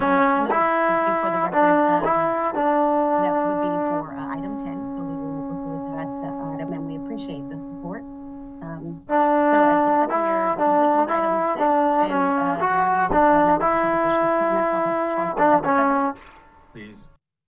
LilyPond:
\new Staff \with { instrumentName = "trombone" } { \time 4/4 \tempo 4 = 119 cis'4 e'2 d'4 | e'4 d'2. | cis'1~ | cis'1~ |
cis'2 d'2 | e'4 d'4 e'4 d'4 | cis'4 fis'4 d'4 e'4~ | e'2~ e'8 d'8 cis'4 | }